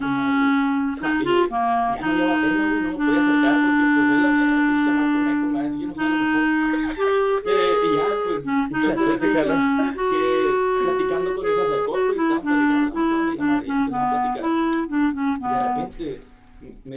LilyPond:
\new Staff \with { instrumentName = "clarinet" } { \time 4/4 \tempo 4 = 121 cis'2 dis'8 f'8 ais4 | dis'2 d'2~ | d'1 | dis'2 g'4 gis'4~ |
gis'4 cis'8 dis'8 e'8 dis'8 cis'4 | fis'2. gis'4 | fis'8 e'8 d'4 e'4 d'8 cis'8 | b4 e'4 d'8 cis'8 b4 | }